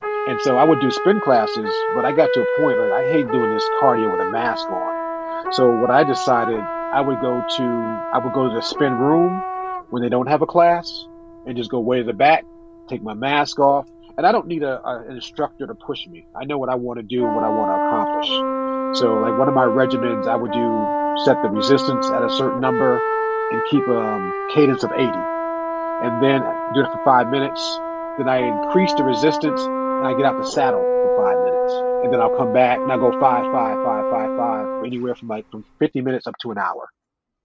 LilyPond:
\new Staff \with { instrumentName = "trombone" } { \time 4/4 \tempo 4 = 55 gis'4. a'8 b'4 a'4 | e'4 fis'4 e'2 | fis'4 e'2.~ | e'2.~ e'8. d'16~ |
d'8. c'2 d'4 c'16~ | c'8. a'4 g'4 e'4~ e'16~ | e'2 d'4 c'4 | b2 c'2 | }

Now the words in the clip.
And so I would do spin classes, but I got to a point like I hate doing this cardio with a mask on. So what I decided I would go to I would go to the spin room when they don't have a class and just go way to the back, take my mask off, and I don't need a, a an instructor to push me. I know what I want to do, what I want to accomplish. So like one of my regimens, I would do set the resistance at a certain number and keep a um, cadence of 80. And then do it for five minutes. Then I increase the resistance and I get out the saddle for five minutes. And then I'll come back and I go five, five, five, five, five for anywhere from like from 50 minutes up to an hour.